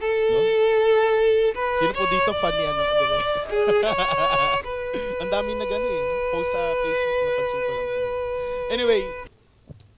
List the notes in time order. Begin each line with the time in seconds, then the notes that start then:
0.00 A4
1.55 B4
1.94 C#5
2.30 D5
3.50 G#4
3.86 C#5
4.64 B4